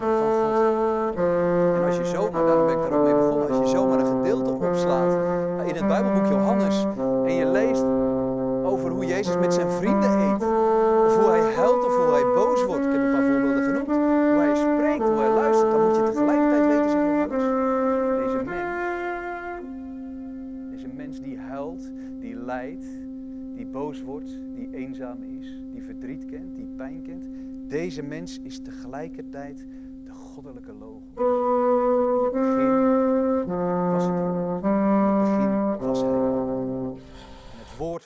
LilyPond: \new Staff \with { instrumentName = "bassoon" } { \time 4/4 \tempo 4 = 52 a4 f4 e8 d8 c4 | f4 g4 c2 | f8 g8 a4 b4 cis'4 | d'4 a4 d'4 c'4 |
f'4 c'2.~ | c'1~ | c'2. b4 | c'4 f4 g4 c4 | }